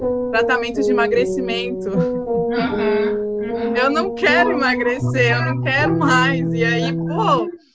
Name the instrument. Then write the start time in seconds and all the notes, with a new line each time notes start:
tuba
0.00 B3
0.35 A#3
0.74 G#3
1.15 F#3
1.93 B3
2.26 A#3
2.70 G#3
3.48 A#3
4.26 B3
5.00 B2
5.82 E3